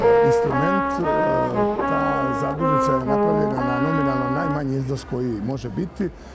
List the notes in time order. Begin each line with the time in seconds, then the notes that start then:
0.00 A#3
0.52 C#4
1.02 D#4
1.52 G#3
1.80 C#4
2.58 C4
3.05 G#3
3.59 C#4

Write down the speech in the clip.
instrument. E, ta zadužnica je napravljena na nominalno najmanji iznos koji može biti.